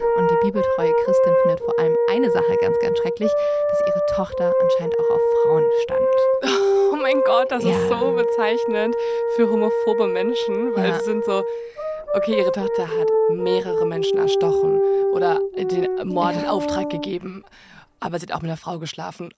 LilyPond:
\new Staff \with { instrumentName = "horn" } { \time 4/4 \tempo 4 = 112 ais'4 c''8 ais'8 c''4 ais'4~ | ais'2 d''2 | c''4 ais'2 c''4 | g'4 c''4 ais'2~ |
ais'1~ | ais'2 dis''8 d''8 c''8 ais'8 | a'4 ais'8 a'8 g'2~ | g'4 fis'4 d'2 | }